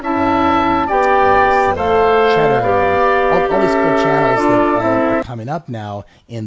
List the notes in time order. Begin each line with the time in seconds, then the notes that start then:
0.00 C#4 E4 E5 A5
0.87 B3 G4 D5 G5
1.74 A3 A4 C5 F5
2.60 B3 G4 D5
3.49 C#4 A4 E5
4.36 D4 F4 D5
4.78 C4 E4 E5